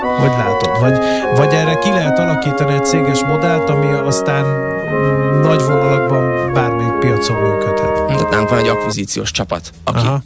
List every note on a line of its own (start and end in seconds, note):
0.00 0.42 B3
0.00 0.81 F#4
0.00 0.41 D#5
0.00 0.82 B5
0.43 0.83 A#3
0.43 0.83 C#5
0.82 1.23 C4
0.82 1.21 G#4
0.82 1.22 D#5
0.82 2.04 G#5
1.21 1.63 G#3
1.21 1.62 F#4
1.21 1.63 C5
1.62 2.03 A#3
1.62 2.02 F4
1.62 2.03 C#5
2.02 2.44 C4
2.02 2.43 D#4
2.02 2.44 D#5
2.02 2.44 F#5
2.43 4.86 C#4
2.43 2.86 C#4
2.43 3.25 G#4
2.43 4.06 F5
2.86 3.27 C4
3.27 3.67 A#3
3.27 4.88 A#4
3.67 4.07 G#3
4.07 4.89 F#3
4.07 5.68 D#5
4.88 5.65 G#3
4.88 6.52 C4
4.88 5.28 G#4
5.29 5.69 F#4
5.65 6.46 A3
5.65 6.09 F5
5.72 7.31 F4
6.11 6.48 D#5
6.48 6.92 A#3
6.48 7.31 C#4
6.48 8.10 C#5
6.92 7.33 G#3
7.31 8.12 G3
7.31 8.93 D#4
7.31 8.12 A#4
8.12 8.93 G#3
8.12 8.93 G#4
8.12 8.93 C5